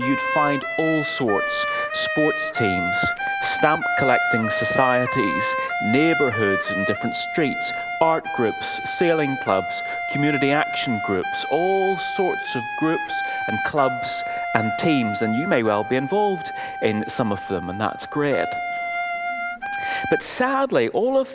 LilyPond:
\new Staff \with { instrumentName = "trumpet" } { \time 4/4 \tempo 4 = 95 c''4 e''4 d''4 dis''4 | f''4 g''4 f''4 dis''4 | c''4 f''4 d''8 dis''8 f''4~ | f''4 g''2 f''4~ |
f''4.~ f''16 g''2 gis''16~ | gis''8. g''4 f''2~ f''16~ | f''8. g''2.~ g''16~ | g''4 f''2 g''4 | }